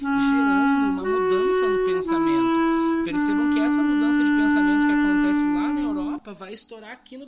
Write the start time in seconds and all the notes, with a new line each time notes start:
0.00 C#4
1.01 F#4
2.04 E4
3.08 D4